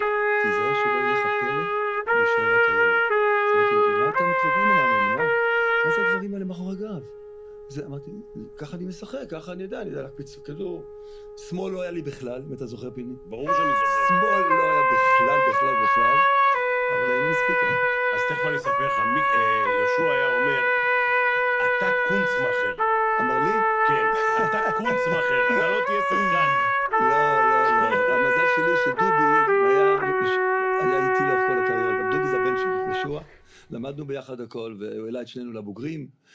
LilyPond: \new Staff \with { instrumentName = "trumpet" } { \time 4/4 \tempo 4 = 58 gis'2 ais'4 gis'4 | c''4 ais'4 gis'2~ | gis'1~ | gis'4 cis''4 c''4 cis''4 |
b'2 cis''4 b'4~ | b'2 a'2 | b'4 cis''4 a'4 b'4 | a'8 g'8 fis'2. | }